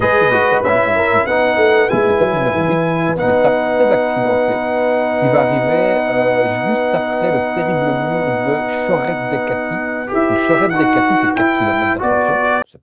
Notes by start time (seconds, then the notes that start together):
0.00 G#3 G#4 B4 D#5
0.31 F#4
0.62 C#4 E4 E5
0.95 A#4
1.26 B3 D#4 B4 F#5
1.56 A3
1.89 G#3 E4 G#5
2.19 F#3
2.52 E3
3.16 B3 D#4 F#5
10.07 E4 G4
10.13 E5
10.69 D#4 F#5
10.75 F#4
11.34 E4 G5
11.98 B3 F#4 D5